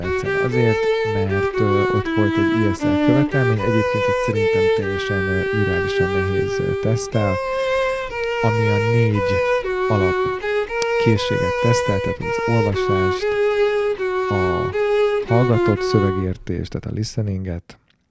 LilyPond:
\new Staff \with { instrumentName = "violin" } { \time 4/4 \tempo 4 = 118 fis'8 g'8 a'4. g'8 fis'4 | e'4. d'4 g'8 b'4~ | b'8 a'4 g'2~ g'8~ | g'2 c''2 |
ais'2 b'4 fis'4~ | fis'8 gis'8 ais'4 b'2 | ais'4 fis'4 gis'4. fis'8~ | fis'4 gis'4 fis'8 f'8 fis'4 | }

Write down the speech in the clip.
egyszerűen azért, mert uh, ott volt egy ISL követelmény, egyébként egy szerintem teljesen uh, irreálisan nehéz tesztel, ami a négy alap készséget tesztel, tehát az olvasást, a hallgatott szövegértést, tehát a listeninget,